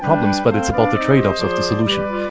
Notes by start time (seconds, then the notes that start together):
0.00 G3 D4 B4 G5
0.47 A3 C4 C5 F5
0.70 B3 D4 D5
0.91 C4 D#4 D#5
1.15 G4 C5
1.37 F3 G#4 D5
1.84 G3 G4 B4
2.09 F4